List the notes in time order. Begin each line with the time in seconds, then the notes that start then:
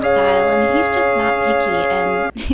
0.00 C#4 G#4 C#5 F5